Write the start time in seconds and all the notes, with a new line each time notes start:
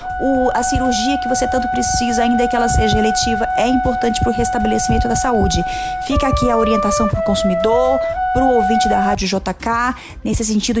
0.00 F#5
6.10 D5
7.13 E5
8.14 F#5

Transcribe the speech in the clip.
o, a cirurgia que você tanto precisa, ainda que ela seja eletiva, é importante para o restabelecimento da saúde. Fica aqui a orientação para o consumidor, para o ouvinte da Rádio JK, nesse sentido